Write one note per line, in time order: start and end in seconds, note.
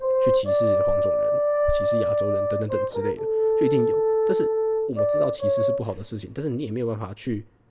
0.00 0.44 C5
0.44 2.69 D5
2.69 2.91 C5
2.94 3.16 A#4
3.17 4.95 A4
4.95 5.38 D5
5.38 5.84 C#5